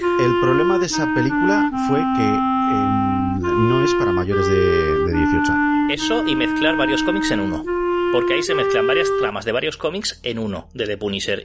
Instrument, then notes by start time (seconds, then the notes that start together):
clarinet
0.00 F4
0.90 D#4
1.28 D4
1.70 C4
3.40 F4
4.28 G4
5.10 D4
5.96 D#4
7.64 F4
8.46 G4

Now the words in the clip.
El problema de esa película fue que eh, no es para mayores de, de 18 años. eso y mezclar varios cómics en uno. Porque ahí se mezclan varias tramas de varios cómics en uno de The Punisher.